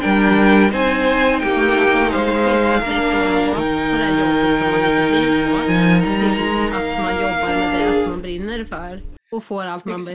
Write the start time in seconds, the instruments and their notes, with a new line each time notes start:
0.00 cello G3, viola D4, violin A#4 G5
0.70 cello C4, viola D#4, violin C5 G#5
1.39 cello A#3, violin G4 G5
2.11 cello G#3, violin C5 F5
2.79 cello A#3, violin A#4
2.86 viola D4
3.55 cello D#3, viola D#4, violin G5
5.67 cello F3, violin G#5
6.00 cello G3, violin A#5
6.36 cello G#3
6.71 cello A#3, violin F5
7.46 viola D4
7.77 violin G#4